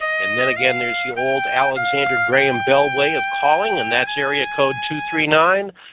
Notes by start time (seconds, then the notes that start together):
0.00 D#5
0.55 F5
1.15 G5
1.75 F5
2.31 G5
4.06 G#5